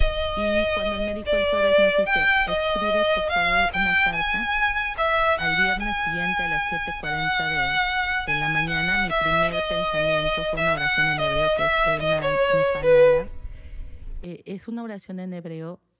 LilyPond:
\new Staff \with { instrumentName = "violin" } { \time 4/4 \tempo 4 = 145 dis''2. d''4~ | d''4 g''4 dis''2 | f''4 g''4 gis''2 | e''4 fis''4 gis''2~ |
gis''4 fis''2. | gis''4 fis''4 e''4 dis''4~ | dis''4. e''8 fis''4 dis''4 | e''4 dis''8 cis''4. b'4 | }